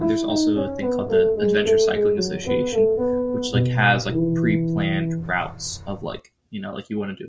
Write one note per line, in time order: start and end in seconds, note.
0.00 0.27 E4
0.27 0.54 D#4
0.55 0.81 C#4
0.81 1.08 B3
1.09 1.36 A3
1.36 1.63 G#3
1.65 1.92 A3
1.92 2.16 G#3
2.16 2.43 F#3
2.46 2.72 B3
2.72 2.98 A3
2.98 3.52 B3
3.53 4.08 B2
4.11 5.20 E3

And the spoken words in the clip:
And there's also a thing called the mm-hmm. Adventure Cycling Association, which like has like pre-planned routes of like you know like you want to do